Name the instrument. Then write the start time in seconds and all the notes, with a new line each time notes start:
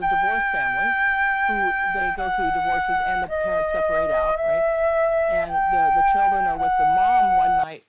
flute
0.00 G5
2.17 F#5
3.27 D#5
4.36 E5
5.47 G5
6.56 F#5